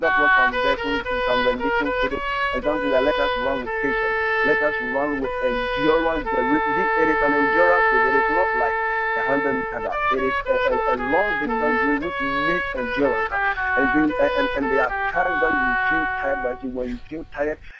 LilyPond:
\new Staff \with { instrumentName = "oboe" } { \time 4/4 \tempo 4 = 115 fis'4 b'8 ais'8 b'4 ais'8 b'8 | cis''4 b'2 a'4~ | a'2 b'2 | a'1~ |
a'2. d''8 cis''8 | b'8 a'8 gis'4 a'4 cis''4~ | cis''8 b'8 a'8 g'8 fis'4 b'4 | a'8 g'8 fis'2. | }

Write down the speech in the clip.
That's what some versions, some rendition put it. And some say that let us run with patience. Let us run with endurance. The, see, it is an endurance with it is not like a hundred meter dash. It is a, a, a long distance mm-hmm. which needs endurance. And, so, and, and there are times that you feel tired, but see, when you feel tired,